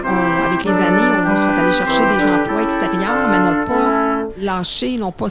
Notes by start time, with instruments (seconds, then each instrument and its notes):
0.00 bassoon C3, clarinet E4, oboe G4, trumpet C5
0.63 bassoon F#3, clarinet D4, oboe A4, trumpet D5
1.23 bassoon G3, oboe G4, trumpet B4
1.54 bassoon B3
1.82 bassoon E3, clarinet C4, trumpet C5
2.15 bassoon D3, clarinet D4, trumpet B4
2.45 bassoon C#3, clarinet E4, trumpet A4
3.04 bassoon D3, clarinet D4, oboe F4
3.66 bassoon A3, clarinet C#4, oboe E4